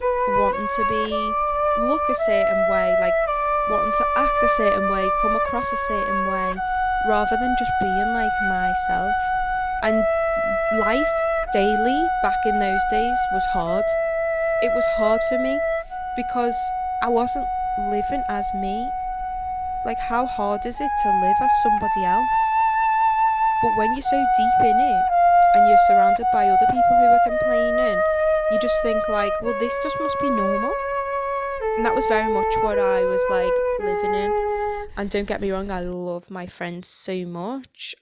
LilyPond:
\new Staff \with { instrumentName = "flute" } { \time 4/4 \tempo 4 = 55 b'8 cis''8 d''4 e''4 d''4~ | d''4 cis''4 fis''2~ | fis''4 e''4. fis''4.~ | fis''8 e''2 fis''4.~ |
fis''2. gis''4 | a''2 fis''4 f''4 | fis''8 f''8 dis''2 cis''4~ | cis''4 a'4 b'4 gis'4 | }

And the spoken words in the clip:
wanting to be look a certain way, like wanting to act a certain way, come across a certain way, rather than just being like myself. And life daily back in those days was hard. It was hard for me because I wasn't living as me. Like, how hard is it to live as somebody else? But when you're so deep in it, and you're surrounded by other people who are complaining, you just think like, well, this just must be normal. And that was very much what I was like living in. And don't get me wrong, I love my friends so much.